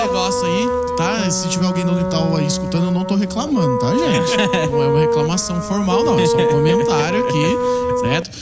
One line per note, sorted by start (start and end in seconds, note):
0.00 1.16 B3
1.16 3.51 F#3
3.53 4.70 B3
4.70 5.28 A#3
5.30 5.88 G#3
5.88 7.05 A#3
7.05 8.22 B3